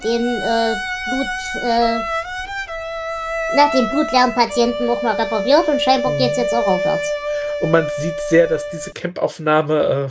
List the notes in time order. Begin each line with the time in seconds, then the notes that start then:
0.00 F#5
1.81 E5
2.24 F#5
2.46 G5
2.67 E5
4.48 D5